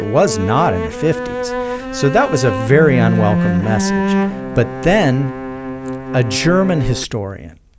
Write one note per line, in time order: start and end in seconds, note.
0.00 0.90 A3
0.90 1.79 B3
1.79 2.70 C4
2.70 3.61 F3
3.65 4.29 G3
4.29 7.02 C3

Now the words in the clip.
It was not in the 50s. So that was a very unwelcome message. But then a German historian,